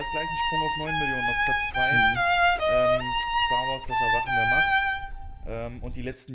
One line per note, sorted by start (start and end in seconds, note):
0.00 0.85 A#5
0.86 1.71 G#5
1.74 2.15 G5
2.15 2.58 F5
2.59 2.99 D#5
2.99 3.84 A#5
3.89 4.26 A5
4.26 5.11 G5